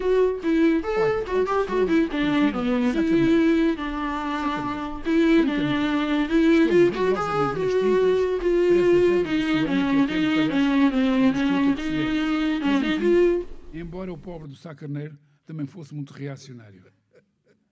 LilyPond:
\new Staff \with { instrumentName = "viola" } { \time 4/4 \tempo 4 = 143 fis'4 e'4 a'4 fis'8 g'8 | fis'8 e'8 d'4 b4 e'4~ | e'4 d'2. | e'4 d'2 e'4 |
f'8 fis'8 gis'4 fis'2 | f'2 dis'4 cis'4 | dis'4 cis'4 c'4 cis'4 | dis'2 cis'8 dis'8 f'4 | }